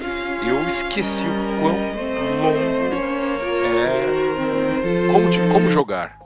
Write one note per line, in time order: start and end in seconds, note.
0.00 0.98 C#4
0.00 1.96 C#4
0.00 0.98 F4
0.00 0.97 F5
0.98 1.94 G3
0.98 1.94 A#4
0.98 2.91 D#5
1.94 2.90 A3
1.94 2.91 C4
1.94 3.39 C5
2.91 3.85 A#3
2.91 3.39 C#4
2.91 3.86 C#5
3.39 3.90 F4
3.39 4.83 A#4
3.85 4.82 D#3
3.85 4.34 F#4
3.85 5.80 C5
4.34 4.83 C4
4.83 5.80 F3
4.83 5.32 F4
4.83 5.79 A4
5.35 5.82 D#4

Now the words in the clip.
Eu esqueci o quão longo é o como como jogar,